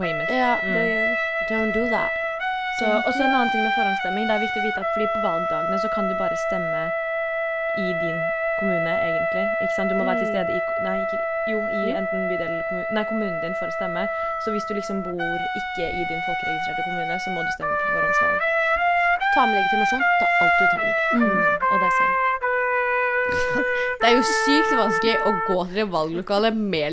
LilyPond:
\new Staff \with { instrumentName = "trumpet" } { \time 4/4 \tempo 4 = 75 e''2. fis''4 | g''4 fis''4 e''2~ | e''1~ | e''1~ |
e''2. fis''4~ | fis''2 d''4 e''8 f''8 | g''4 f''4 e''8 d''8 c''4 | b'2 a'2 | }